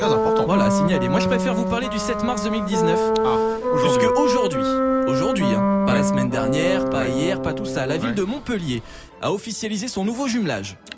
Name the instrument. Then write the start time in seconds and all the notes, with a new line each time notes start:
bassoon
0.00 A3
0.50 G3
0.90 F#3
1.81 G#3
2.70 A3
3.60 B3
4.50 C4
5.39 G3
6.29 C3